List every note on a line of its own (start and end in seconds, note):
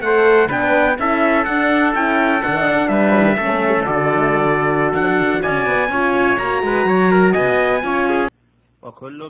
0.00 0.48 A3
0.00 0.49 A4
0.00 0.48 C5
0.00 0.48 F#5
0.48 0.98 B3
0.48 0.97 D4
0.48 0.96 B4
0.48 0.98 G5
0.98 1.46 C#4
0.98 1.46 E4
0.98 2.90 A4
0.98 1.44 E5
1.44 1.95 D4
1.44 1.94 D4
1.44 1.92 F#5
1.94 2.43 C#4
1.94 2.42 E4
1.94 2.43 G5
2.43 3.38 D4
2.43 2.89 D4
2.43 2.88 F#5
2.88 3.37 G3
2.88 3.36 B4
2.88 3.84 E5
3.36 3.85 A3
3.36 3.86 C#4
3.36 5.40 A4
3.85 4.93 D3
3.85 5.90 F#4
3.85 4.94 D5
4.93 5.41 D4
4.93 5.42 F#5
5.42 5.65 C#4
5.42 5.90 D5
5.42 6.38 G#5
5.65 5.89 B3
5.89 6.37 C#4
5.89 6.40 F4
5.89 6.63 C#5
6.38 6.62 A#3
6.38 7.82 F#4
6.38 7.33 A#5
6.62 6.85 G#3
6.62 6.87 B4
6.85 7.33 F#3
6.85 7.11 C#5
7.11 7.32 A#4
7.32 7.83 B3
7.32 7.80 D#5
7.32 8.29 G#5
7.82 8.29 C#4
7.82 8.29 F4
7.82 8.08 C#5
8.09 8.29 G#4